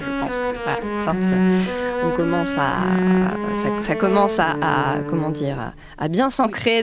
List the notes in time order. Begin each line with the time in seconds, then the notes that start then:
0.00 C#4
0.27 B3
0.54 A#3
0.82 G#3
1.11 F#3
1.65 B3
2.19 C#4
2.77 F#3
3.29 G#3
3.85 A3
4.41 D3